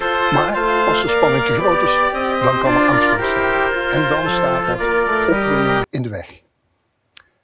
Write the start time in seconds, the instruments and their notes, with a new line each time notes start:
0.00 bassoon F4, cello F4, trumpet A4, oboe C5
0.53 bassoon A3, trumpet C5, oboe F5
1.05 bassoon A#3, cello A#4, trumpet D5
1.57 bassoon B3, cello G4, oboe D5
2.13 bassoon C4, oboe D#5
2.40 trumpet C5
2.65 bassoon D4, cello F4, oboe D5
2.90 trumpet A#4
3.19 bassoon E4, cello G4, oboe C5
3.71 cello F4, bassoon F4
4.24 bassoon F3, trumpet A4
4.78 bassoon A#3, trumpet A#4, oboe D5
5.06 bassoon A3
5.28 bassoon G3, cello G4, oboe D#5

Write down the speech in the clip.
Maar als de spanning te groot is, dan kan er angst ontstaan. En dan staat dat opwinding in de weg.